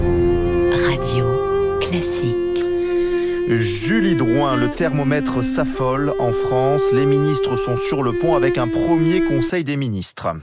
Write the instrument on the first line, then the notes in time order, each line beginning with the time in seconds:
viola
0.00 F4
0.96 G4
1.90 F4
3.81 E4
4.49 D4
4.80 C4
5.74 G4
8.10 F4
8.57 E4